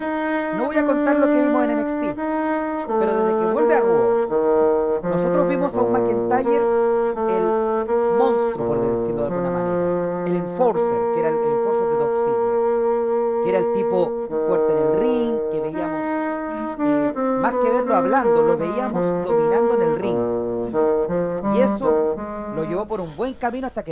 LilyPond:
\new Staff \with { instrumentName = "bassoon" } { \time 4/4 \tempo 4 = 84 dis'4 d'2 dis'4 | a4 ais4 dis4 f4 | ais,4 ais4 a4 ais4 | ais,4 f2 ais4~ |
ais1 | dis2 dis'4. d'8 | c'8 b8 c'8 ais8 gis8 f8 ais4 | ais,4 dis8 f8 g8 dis8 gis4 | }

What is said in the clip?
no voy a contar lo que vimos en NXT, pero desde que vuelve a Raw, nosotros vimos a un McIntyre el monstruo, por decirlo de alguna manera. El enforcer, que era el, enforcer de Dolph Ziggler. Que era el tipo fuerte en el ring, que veíamos eh, más que verlo hablando, lo veíamos dominando en el ring. Y eso lo llevó por un buen camino hasta que